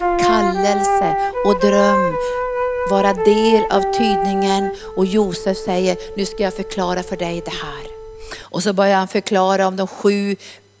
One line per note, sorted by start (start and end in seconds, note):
0.00 0.53 F4
0.53 1.32 G4
1.32 1.59 B4
1.59 2.10 C5
2.10 3.15 B4
3.16 3.69 A4
3.70 4.75 G4
4.75 8.42 A4